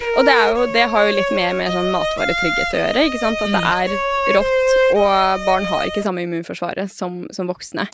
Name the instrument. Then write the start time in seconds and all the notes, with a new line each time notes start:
violin
0.00 A#4
0.55 C#5
1.65 D#5
2.18 F5
2.72 D#5
3.85 C#5
4.39 C5
4.95 D#5